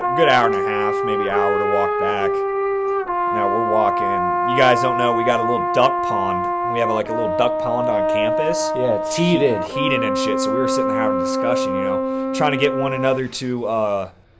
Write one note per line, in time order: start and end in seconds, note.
0.00 0.41 F4
0.41 1.29 G4
1.31 2.19 G#4
2.19 3.06 G4
3.06 7.03 F4
7.04 9.69 D#4
9.70 13.23 C4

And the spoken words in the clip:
good hour and a half, maybe hour to walk back. Now we're walking. You guys don't know we got a little duck pond. We have like a little duck pond on campus. yeah, it's heated. heated and shit. So we were sitting there having a discussion, you know, trying to get one another to uh,